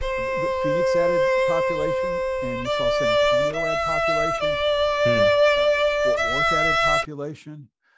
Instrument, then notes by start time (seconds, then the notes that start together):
violin
0.01 C5
2.64 D5
3.53 E5
4.40 D5
6.16 E5